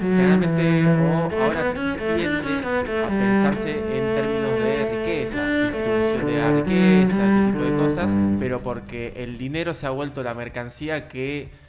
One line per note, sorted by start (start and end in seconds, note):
0.00 0.41 F#3
0.41 1.30 E3
1.30 1.52 A3
1.54 1.75 B3
1.75 1.98 C#4
1.98 2.21 A3
2.22 2.43 D4
2.43 2.63 C#4
2.63 2.85 B3
2.86 3.08 A3
3.08 3.52 G3
3.54 5.32 A3
5.33 5.72 D4
5.72 6.17 A3
6.21 6.65 D3
6.65 7.09 F#3
7.11 7.53 G3
7.53 7.98 D3
8.00 8.44 G2